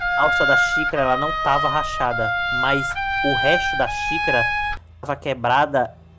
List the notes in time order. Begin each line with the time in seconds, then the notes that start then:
0.00 F5
0.95 D#5
2.10 F5
2.95 G5
3.85 G#5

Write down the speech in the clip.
A alça da xícara ela não tava rachada, mas o resto da xícara tava quebrada